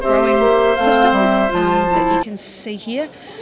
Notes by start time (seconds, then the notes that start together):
0.00 C4 G4 C5 E5
0.39 A#3
0.75 A3 C4 F5
1.12 G3 E5
1.48 F3 F4 A5
1.90 E4